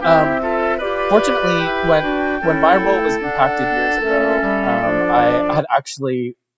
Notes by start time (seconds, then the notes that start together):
0.00 C4 E4 G4 E5
0.40 F4 A4
0.77 F4 G4 B4 D5
1.59 E4 G5
2.00 D4 F#4
2.41 C#4 E4 A4
2.82 A3
3.20 D4 F#5
4.00 A3 C#4 E5
4.41 G3
4.82 F3 D4 D5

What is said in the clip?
Um, fortunately, when when my role was impacted years ago, um, I had actually